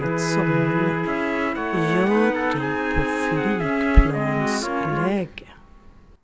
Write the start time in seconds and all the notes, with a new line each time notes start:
0.00 E3 E4 G#4 B4
1.05 C#4 E5
1.54 A3 C#5 F#5
2.07 B3 D#4 B4
2.34 A4
2.56 C4 G#4 G#5
3.36 F#5
3.59 C#4 E5
4.12 G#3 C4 D#5
4.39 F#4
4.61 A#3 C#4 F4 C#5
4.86 G#3 F4